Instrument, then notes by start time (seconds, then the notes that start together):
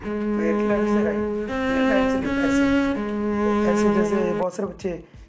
cello
0.04 G#3
1.48 C4
2.25 C#4
2.95 G#3